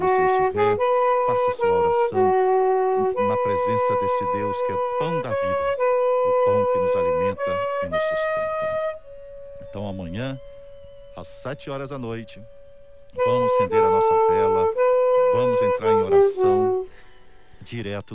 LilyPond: \new Staff \with { instrumentName = "saxophone" } { \time 4/4 \tempo 4 = 114 fis'4 gis'8 b'4. ais'4 | fis'2 b'2~ | b'2 cis''4 b'4~ | b'2 cis''4 dis''4~ |
dis''4 cis''2.~ | cis''1~ | cis''4 b'4 a'2 | b'2 a'8 g'8 fis'4 | }